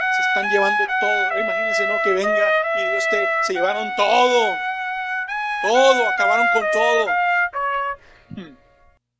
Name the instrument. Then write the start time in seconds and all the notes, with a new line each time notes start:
trumpet
0.00 F#5
0.43 G#5
0.88 F#5
1.30 E5
2.22 D#5
2.63 E5
3.54 F#5
5.27 G#5
5.73 F#5
6.17 F5
6.61 D#5
7.06 F5
7.53 C#5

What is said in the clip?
Se están llevando todo. Imagínense, ¿no? Que venga y Dios te, se llevaron todo. Todo, acabaron con todo. Hmm.